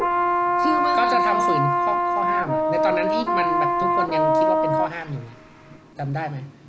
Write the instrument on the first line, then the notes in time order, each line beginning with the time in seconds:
trombone
0.00 F4
2.46 D#4
3.25 F4
4.08 D#4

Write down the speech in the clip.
คือมันก็จะทำเหมือนเขาฝืนข้อข้อห้ามอะ ในตอนนั้นที่มันแบบทุกคนยังคิดว่าเป็นข้อห้ามอยู่ไงจำได้ไหม